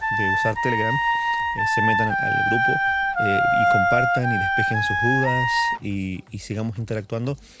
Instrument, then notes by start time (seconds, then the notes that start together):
clarinet
0.00 A5
0.55 A#5
1.56 A5
2.09 G5
3.14 F5
4.21 G5
4.72 G#5
5.24 A#5